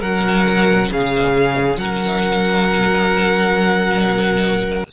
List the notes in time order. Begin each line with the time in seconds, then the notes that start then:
0.00 F#3 C#4 A#4 F#5
0.90 C#3 G#4 F5
1.76 F#3 A#4 F#5